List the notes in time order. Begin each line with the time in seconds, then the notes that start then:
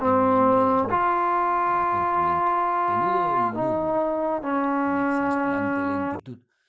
0.00 C4
0.89 F4
3.54 D#4
4.42 C#4